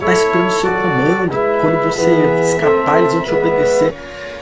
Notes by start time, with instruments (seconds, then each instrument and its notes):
0.00 tuba A3, trombone E4, horn A4, trumpet C#5
0.63 tuba F#3, trombone F#4, trumpet D5
1.29 tuba G#3, trombone E4, horn B4, trumpet E5
1.95 tuba E3, trombone B3, horn G#4
2.60 tuba A3, trombone C4, horn A4
3.23 tuba G#3, trombone B3, horn B4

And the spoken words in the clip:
está esperando o seu comando. Quando você escapar, eles vão te obedecer.